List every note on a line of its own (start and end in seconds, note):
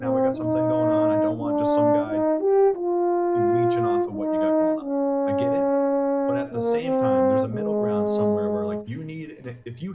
0.00 0.33 C4
0.33 1.36 D#4
1.39 2.06 D4
2.06 2.40 D#4
2.40 2.74 G4
2.74 4.10 F4
4.12 4.79 D#4
4.79 6.49 C#4
6.51 6.80 A#3
6.80 7.48 C4
7.49 8.86 G#3